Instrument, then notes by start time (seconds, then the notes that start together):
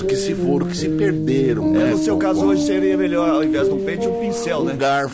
tuba
0.00 G3
0.36 F3
0.77 D#3
1.60 D#4
2.37 D4
3.16 D#4
3.58 G3
3.97 A#3